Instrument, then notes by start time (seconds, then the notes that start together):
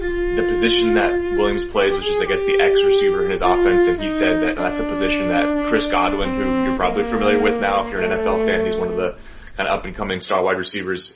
viola
0.00 F4
1.72 G4
2.01 G#4
2.25 G4
3.43 F4
3.98 D#4
4.56 D4
6.22 C4
6.82 A#3
7.97 A3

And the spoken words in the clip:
the position that Williams plays, which is I guess the X receiver in his offense, and he said that that's a position that Chris Godwin, who you're probably familiar with now if you're an NFL fan, he's one of the kind of up and coming star wide receivers.